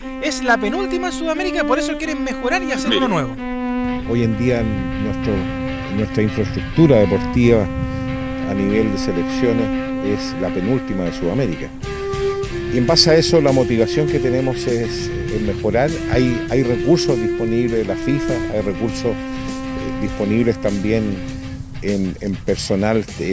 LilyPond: \new Staff \with { instrumentName = "viola" } { \time 4/4 \tempo 4 = 89 c'2 d'4 c'4~ | c'4 b4 c'2~ | c'2 b4 c'4~ | c'1~ |
c'4. g'4 f'4.~ | f'2.~ f'8 e'8~ | e'8 f'2 e'4 c'8~ | c'1 | }